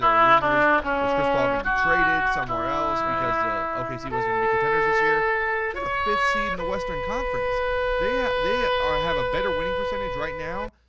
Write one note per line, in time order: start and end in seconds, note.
0.01 0.40 E4
0.40 0.81 D4
0.83 1.64 C#4
1.64 2.46 F#4
2.48 4.10 E4
4.10 5.75 A4
5.75 6.57 C#5
6.58 10.68 B4